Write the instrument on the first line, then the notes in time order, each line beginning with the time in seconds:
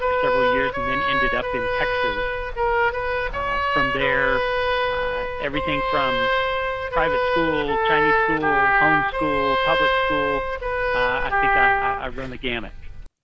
oboe
0.00 B4
0.73 C#5
1.42 B4
2.55 A#4
2.92 B4
3.32 C#5
3.99 B4
5.52 C5
6.91 B4
7.67 A4
8.41 G4
9.12 C5
10.61 B4
11.29 G4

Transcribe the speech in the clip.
for several years, and then ended up in Texas. Uh, from there, uh, everything from private school, Chinese school, home school, public school. Uh, I think I, I, I run the gamut.